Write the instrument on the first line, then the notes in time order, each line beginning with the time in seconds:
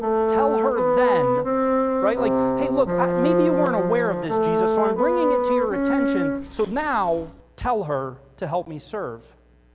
bassoon
0.00 A3
0.74 B3
1.43 C4
2.15 C3
2.86 F3
4.28 A3
4.95 B3
5.70 C#4